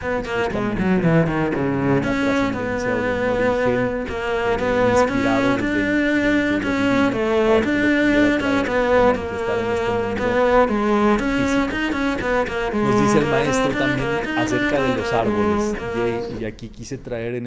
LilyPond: \new Staff \with { instrumentName = "cello" } { \time 4/4 \tempo 4 = 118 b8 ais8 gis8 fis8 e8 dis8 cis4 | cis'4 b2. | ais4 b4 cis'4 d'4~ | d'4 cis'4 a4 d'4~ |
d'8 cis'8 b4 ais2 | b4 gis4 cis'4 dis'8 cis'8 | b8 ais8 gis4 ais8 c'8 d'8 ais8 | dis'8 d'8 c'8 ais8 gis4 ais4 | }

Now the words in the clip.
es justamente eh, de una trascendencia o de un origen eh, inspirado desde, desde lo divino para que lo pudiera traer o manifestar en este mundo físico. Nos dice el maestro también acerca de los árboles y, y, aquí quise traer en